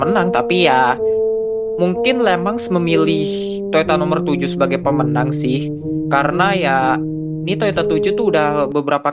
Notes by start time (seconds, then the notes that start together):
0.00 A#3
0.96 A3
1.93 A#3
2.88 G3
3.85 F3
4.83 D3
5.80 D#3
6.30 F3
6.77 D#3
7.75 G#3